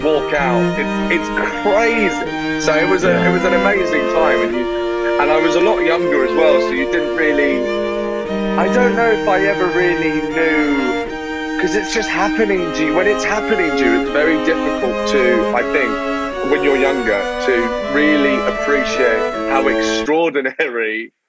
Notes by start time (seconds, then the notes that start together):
0.00 D#3 G4 A#4 D#5
0.38 F3 F4
0.74 G3 D#4
1.13 G#3
1.50 A#3 D4 F5
2.24 D#3 D#4 G5
2.62 D4
3.01 F3 C4 A4 F5
3.37 G3 B4
3.72 A3 F4 C5 D#5
4.51 A#3 A#4 D5
5.98 A3 C5
6.73 A#3 A#4 D5
7.49 G#3
8.24 G3 D#4 D#5
8.81 G5
8.98 D#3
10.30 A#3 D4 F5
11.04 D#4 G5
12.53 C4 G#4 D#5
13.30 C#4 F5
14.05 C4 D#4 D#5
14.79 G#3 G#4 C5
15.57 C#4 C#5 E5
16.31 A#3 F#4 F#5
17.05 B3 B4 D5
17.80 G#3 E5
18.56 A3 A4
18.95 B3
19.31 A3 E4 C#5
19.67 G5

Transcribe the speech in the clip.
walk out, it's it's crazy. So it was Yeah. a it was an amazing time, and you and I was a lot younger as well, so you didn't really. I don't know if I ever really knew because it's just happening to you. When it's happening to you, it's very difficult to, I think, when you're younger, to really appreciate how extraordinary